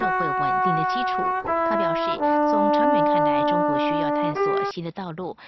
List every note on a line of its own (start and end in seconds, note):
0.00 1.45 F#4
1.46 2.18 E4
2.18 4.35 D4
4.35 4.71 G4